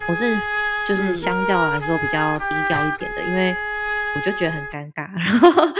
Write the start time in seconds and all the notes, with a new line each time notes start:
0.00 G#4
1.22 A#4
1.80 G#4
2.39 G4
2.99 G#4